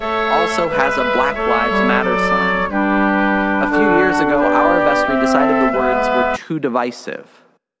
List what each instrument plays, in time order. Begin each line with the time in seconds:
0.00 bassoon A3, clarinet A4, oboe C#5, flute E5
0.68 bassoon G#3, clarinet B4, oboe B4
1.34 bassoon A3, clarinet A4, oboe C#5
1.70 bassoon G3
2.01 bassoon F#3, oboe D5, flute D5
2.36 flute C#5
2.69 bassoon G3, clarinet D4, oboe G4, flute B4
3.68 bassoon D3, oboe F#4, flute A4
4.38 bassoon B3, oboe G4, flute D5
5.06 clarinet C4, bassoon C4, flute E5
5.38 oboe A4
5.72 bassoon G#3, clarinet B3, oboe B4